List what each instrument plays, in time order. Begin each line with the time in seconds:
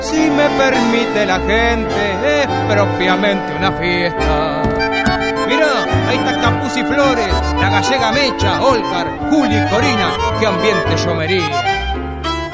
0.00 bassoon A3, clarinet C#4, oboe A4, flute E5
2.04 bassoon D3, clarinet D4, flute F#5
2.56 bassoon E3
3.08 bassoon F#3
3.58 bassoon D3
4.09 bassoon A3, clarinet C#4, flute E5
6.08 bassoon D4, clarinet D4, flute F#5
7.64 flute G5
8.17 bassoon C#4, clarinet E4, flute A5
9.15 bassoon D4, clarinet D4, flute F#5
9.69 bassoon F#3, clarinet A4, oboe D5
10.19 bassoon A3, oboe C#5, flute E5
10.69 clarinet G4